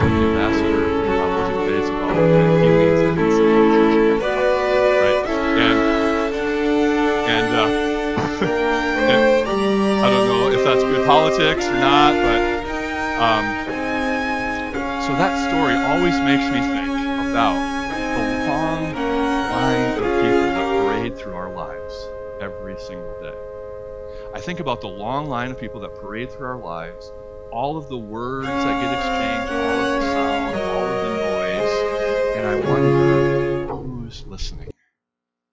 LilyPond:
<<
  \new Staff \with { instrumentName = "violin" } { \time 4/4 \tempo 4 = 57 a'2 b'4 a'4 | d''4 e''4 fis''2 | g''4 ais''4 dis''4 f''4 | g''4 gis''4 f''2 |
gis''2 fis''4 f''4 | dis''1~ | dis''2. f''4 | fis''8 f''8 dis''2 cis''4 | }
  \new Staff \with { instrumentName = "violin" } { \time 4/4 e'4 fis'4 gis'4 e'4 | b'4 a'2. | ais'8 c''8 d''4 c''4 ais'4~ | ais'4 gis'2.~ |
gis'2 ais'4 gis'8 ais'8 | c''1~ | c''2. cis''4~ | cis''2 c''4 gis'4 | }
  \new Staff \with { instrumentName = "viola" } { \time 4/4 cis'4. d'4 e'8 cis'4 | fis'4 e'4 d'2~ | d'4 g'2 f'4 | dis'2 cis'2~ |
cis'4 dis'4 cis'8 dis'8 f'8 g'8 | gis'1~ | gis'1 | cis'4 ais'4 gis'8. fis'16 f'4 | }
  \new Staff \with { instrumentName = "double bass" } { \time 4/4 a8 gis8 fis4 e4 a4 | b4 cis'4 d'2 | ais8 a8 g4 c'4 d'4 | dis'4 c'4 cis'2~ |
cis'4 c'4 ais8 c'8 cis'4 | gis1~ | gis2. cis'8 c'8 | ais8 gis8 fis4 gis4 cis4 | }
>>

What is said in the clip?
uh, the ambassador wasn't fazed at all, and he leans in. He said, "Well, I'm sure she had it coming, right?" And and and I don't know if that's good politics or not, but. Um, so that story always makes me think about the long line of people that parade through our lives every single day. I think about the long line of people that parade through our lives, all of the words that get exchanged, all of the sounds, all of the noise, and I wonder who's listening.